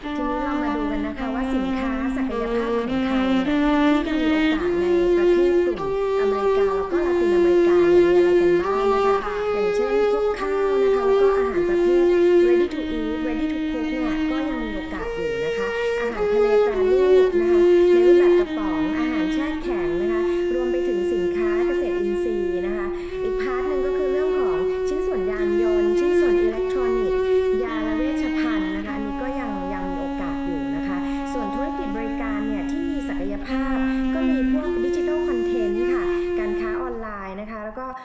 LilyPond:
\new Staff \with { instrumentName = "viola" } { \time 4/4 \tempo 4 = 52 d'4 c'4 ais8 c'8 d'8 dis'8 | f'4 g'4 f'4. g'8 | gis'4 g'4 f'4 dis'4~ | dis'4 ais'4 gis'8 fis'8 f'4 |
dis'4 f'2. | fis'2 f'4 fis'4 | dis'4 cis'2.~ | cis'4 c'4 f'2 | }